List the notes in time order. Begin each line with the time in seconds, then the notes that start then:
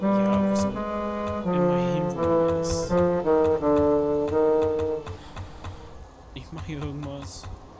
0.00 G3
0.73 G#3
1.44 F3
2.14 E3
2.88 F3
3.23 D#3
3.59 D3
4.30 D#3